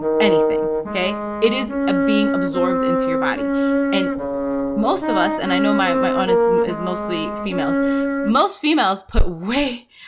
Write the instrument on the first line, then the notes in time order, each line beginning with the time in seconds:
bassoon
0.00 D#3
0.84 G#3
1.67 C#4
2.52 C4
3.34 C#4
4.16 C#3
5.00 D#4
5.41 C#4
5.83 C4
6.25 A#3
6.66 G#3
7.48 C#4